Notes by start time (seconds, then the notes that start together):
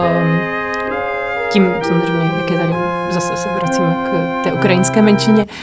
0.00 C4 G#4 C5 D#5
0.90 C#4 F5
1.35 A#4
1.80 E3 G4 G5
2.28 C5
2.71 F3 F4 G#5
3.63 C4 G5
4.53 C3 E4
4.99 A#4